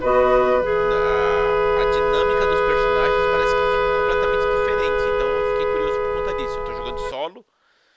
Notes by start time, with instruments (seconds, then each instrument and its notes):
0.00 bassoon B3, clarinet F#4, oboe B4, flute D#5
0.61 bassoon E3, clarinet G#4, flute E5